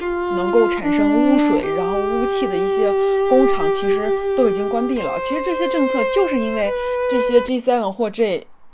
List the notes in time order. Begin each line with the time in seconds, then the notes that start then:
0.00 F4
0.82 D4
1.62 G4
4.97 C5
6.64 B4